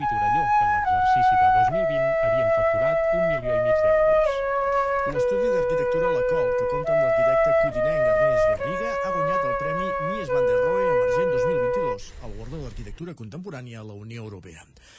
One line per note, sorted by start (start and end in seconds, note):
0.00 0.84 G#5
0.84 1.70 F#5
1.70 3.41 E5
3.41 4.26 D#5
4.26 5.12 C#5
5.13 6.84 B4
6.84 7.70 E5
7.71 8.56 D#5
8.58 10.27 C#5
10.27 11.98 B4